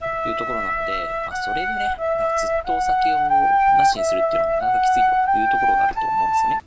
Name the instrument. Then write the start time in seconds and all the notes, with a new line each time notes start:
flute
0.01 E5
1.30 F#5
1.97 E5
2.64 F#5
3.28 G5
3.95 E5
4.60 F#5
5.26 G5
5.95 A5